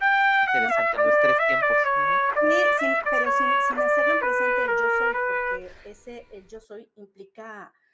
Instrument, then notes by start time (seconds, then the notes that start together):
trumpet
0.00 G5
0.47 F#5
0.69 E5
0.97 D5
1.39 E5
1.62 D5
1.84 C#5
2.35 D5
2.78 E5
3.05 D5
3.25 C#5
3.76 D5
4.21 B4
4.67 A#4
5.13 B4